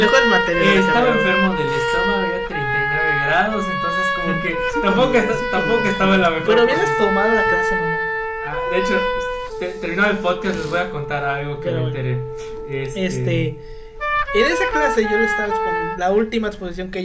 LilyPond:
\new Staff \with { instrumentName = "oboe" } { \time 4/4 \tempo 4 = 120 ais'4 c''8 ais'8 c''4 ais'4~ | ais'4 gis'2 cis''4~ | cis''4 b'8 ais'8 b'2~ | b'4 a'2.~ |
a'4 b'2 a'4~ | a'1~ | a'1 | d''8 cis''8 b'8 a'8 gis'4 a'4 | }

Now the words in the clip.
mejores materias de eh, la estaba carrera. enfermo del estómago, había 39 grados, entonces como que Sí tampoco, podía, esta- sí tampoco podía. estaba en la mejor Pero hubieras tomado la clase, mamón. Ah, de hecho, te- terminado el podcast les voy a contar algo que Pero me enteré. Este, Este, en esa clase yo le estaba exponiendo, la última exposición que